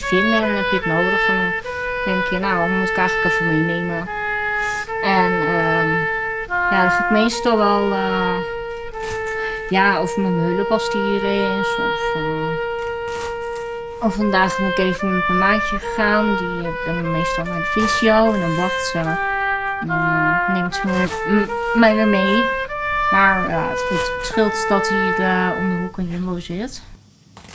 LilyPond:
\new Staff \with { instrumentName = "oboe" } { \time 4/4 \tempo 4 = 74 cis''8 b'8 a'4 b'4 a'4~ | a'4 gis'4 a'2 | f'4 ais'2 a'4 | ais'1~ |
ais'4. c''4 d''4 ais'8~ | ais'8 b'8 c''8 d''4 c''4 g'8~ | g'8 f'4 g'16 c''16 a'8 ais'8 c''4 | d''4 b'4 a'2 | }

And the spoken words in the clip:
vinden en dan heb je het nodig. En dan denk je, nou, dan moet ik eigenlijk even meenemen. En ehm, ja, dan ga ik meestal wel... eh, ja, of met mijn hulp als die hier is. Of, eh, of vandaag ben ik even met mijn maatje gegaan. Die eh, brengt me meestal naar de fysio. En dan wacht ze. En dan neemt ze mij weer mee. Maar ja, het, goed, het scheelt dat hier om de hoek een Jumbo zit.